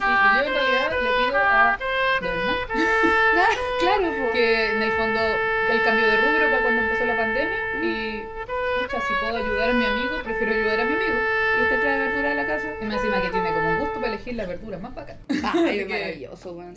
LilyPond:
\new Staff \with { instrumentName = "oboe" } { \time 4/4 \tempo 4 = 135 g'4 c''4 b'4 g'4 | c''4 b'4 a'2 | b'4 a'2.~ | a'1~ |
a'2. b'4 | cis''4 b'2 a'4~ | a'1~ | a'4 b'4 a'2 | }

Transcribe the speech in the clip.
Sí, y yo en realidad le pido a Doerna Ah, claro, po. que en el fondo el cambio de rubro para cuando empezó la pandemia Mm. y pucha, si puedo ayudar a mi amigo, prefiero ayudar a mi amigo. ¿Y te trae verdura a la casa? Y más encima que tiene como un gusto para elegir las verduras más bacán. Ay, que- maravilloso, weón.